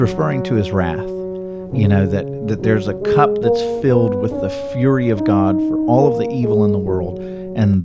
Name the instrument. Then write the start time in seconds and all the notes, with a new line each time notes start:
tuba
0.00 F#3
1.71 C#3
2.61 F#3
3.00 G#3
3.42 A#3
3.87 B3
4.31 C#4
5.16 D#4
5.98 A#3
6.41 G#3
6.86 F#3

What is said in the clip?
referring to his wrath. You know, that, that there's a cup that's filled with the fury of God for all of the evil in the world, and